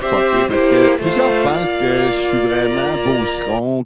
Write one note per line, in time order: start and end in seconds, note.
0.00 0.51 C4
0.00 0.50 G4
0.00 0.50 C5
0.00 0.48 E5
0.48 0.98 A#3
0.48 0.99 E4
0.48 1.00 G4
0.48 0.97 C5
0.98 1.48 A3
0.98 3.59 F4
0.98 1.50 C5
0.98 2.64 F5
1.50 3.59 A#3
1.50 3.59 D5
2.64 3.59 A#5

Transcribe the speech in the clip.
fucké parce que plusieurs pensent que je suis vraiment beauceron.